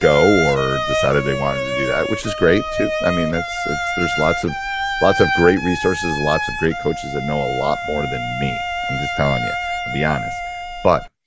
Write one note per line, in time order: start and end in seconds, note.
0.01 0.55 F5
0.55 1.11 D#5
1.11 2.22 C#5
2.24 3.32 D#5
3.32 4.43 F5
4.47 5.56 G5
5.56 6.67 G#5
6.69 11.08 F5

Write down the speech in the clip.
go or decided they wanted to do that, which is great too. I mean, that's it's there's lots of lots of great resources, lots of great coaches that know a lot more than me. I'm just telling you, I'll be honest. But